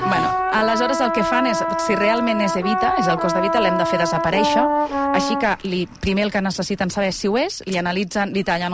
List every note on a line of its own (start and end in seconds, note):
0.00 0.58 F#4
0.59 2.61 E4
2.61 3.17 F#4
3.17 4.33 E4
4.34 4.89 D4
4.89 5.47 C#4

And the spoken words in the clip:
Bueno, aleshores el que fan és, si realment és Evita, és el cos d'Evita, l'hem de fer desaparèixer, així que li, primer el que necessiten saber si ho és, li analitzen, li tallen